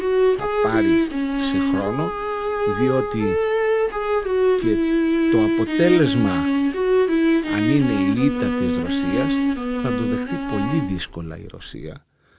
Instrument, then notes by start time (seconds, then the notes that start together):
viola
0.00 F#4
0.39 G#4
0.73 E4
1.11 C#4
1.81 G#4
3.20 A4
3.91 G#4
4.24 F#4
4.61 E4
5.66 D#4
6.02 C#4
6.73 F#4
7.08 E4
7.42 D#4
7.80 C#4
8.16 B3
8.85 C#4
9.56 B3
10.26 C#4